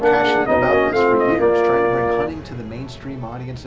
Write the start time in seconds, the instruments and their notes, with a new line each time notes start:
0.00 tuba A#3, trombone D4, horn A#4, trumpet F#5
0.23 horn G#4
0.46 tuba B3, trombone D#4, horn F#4, trumpet D#5
0.69 tuba A#3, trombone C#4
0.91 tuba A3, trombone C4, horn F4, trumpet F5
1.19 trumpet D#5
1.37 tuba A#3, trombone A#3, trumpet D5